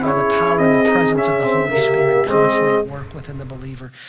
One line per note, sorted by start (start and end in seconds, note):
0.00 0.58 C#4
0.00 0.85 E4
0.00 1.71 G#4
0.00 0.58 C#5
0.58 1.15 C4
0.58 1.14 D#5
0.86 1.14 D#4
1.15 1.68 C#4
1.15 1.42 C#4
1.15 2.29 E5
1.42 1.69 C4
1.68 2.25 C#3
1.68 2.25 A#3
1.68 2.29 G4
2.27 2.83 G#3
2.27 2.85 C4
2.27 2.87 G#4
2.27 2.86 D#5